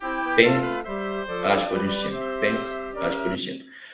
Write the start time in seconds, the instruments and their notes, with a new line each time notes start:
0.00 bassoon C4, clarinet E4, oboe G4, flute G5
0.22 bassoon B3
0.41 bassoon A3, clarinet F4, oboe A4, flute F5
0.62 oboe B4
0.83 bassoon G3, clarinet G4, oboe C5, flute E5
1.26 bassoon F3, clarinet A4, flute D5
1.69 bassoon G3, clarinet G4, oboe B4
2.10 bassoon C4, oboe C5, flute E5
2.93 bassoon C#4, oboe A#4, flute D5
3.16 flute E5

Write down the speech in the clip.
Pensa, age por instinto. Pensa, age por instinto.